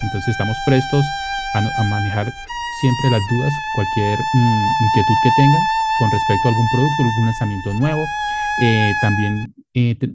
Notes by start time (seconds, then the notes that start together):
0.00 G5
2.47 A#5
3.28 A5
7.80 G#5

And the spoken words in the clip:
Entonces estamos prestos a, a manejar siempre las dudas, cualquier mm, inquietud que tengan con respecto a algún producto, algún lanzamiento nuevo. Eh, también eh,